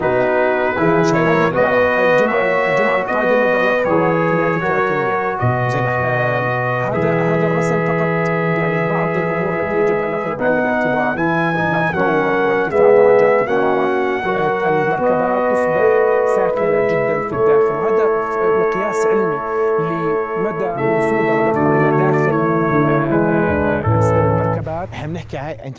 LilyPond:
<<
  \new Staff \with { instrumentName = "trumpet" } { \time 4/4 \tempo 4 = 78 b'4. cis''8 dis''4 e''4 | dis''4 cis''2 dis''4~ | dis''4 e''2.~ | e''4. fis''4 gis''4 fis''8~ |
fis''8 e''4 fis''2 dis''8~ | dis''4. e''4 cis''4.~ | cis''2. e''4 | d''8 cis''16 d''16 cis''4 b'4 a'4 | }
  \new Staff \with { instrumentName = "horn" } { \time 4/4 fis'4 gis'8 ais'8 b'4 cis''4 | b'2 ais'4 b'4~ | b'1~ | b'2.~ b'8 ais'8~ |
ais'8 gis'4 fis'4 ais'4 b'8~ | b'2~ b'8 a'4.~ | a'2. e'4 | fis'4 e'4. d'8 cis'4 | }
  \new Staff \with { instrumentName = "trombone" } { \time 4/4 dis'4 e'4 fis'2~ | fis'4 gis'4 fis'2~ | fis'4 gis'2.~ | gis'4. dis'4 e'8 dis'8 cis'8~ |
cis'8 b4 cis'4 fis'4.~ | fis'4. e'2~ e'8~ | e'2. a4~ | a2 gis4 e4 | }
  \new Staff \with { instrumentName = "tuba" } { \time 4/4 b4 e4 b4 ais4 | b4 e4 fis4 b,4~ | b,4 e2.~ | e8 gis4 b4 e4 fis8~ |
fis8 gis4 ais4 fis4 b8~ | b8 a4 gis4 a4.~ | a2. cis4 | d4 e8 d8 e8 d,8 a,4 | }
>>